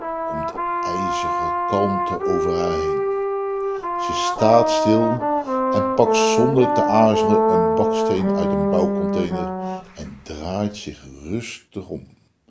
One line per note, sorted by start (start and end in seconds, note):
0.00 0.55 E4
0.56 2.19 F4
2.19 3.82 G4
3.82 4.36 F4
4.38 5.19 D#4
5.19 5.45 D4
5.45 6.00 C4
6.03 6.57 A3
6.58 7.09 D4
7.09 8.18 A3
8.22 9.28 G3
9.28 9.83 F#3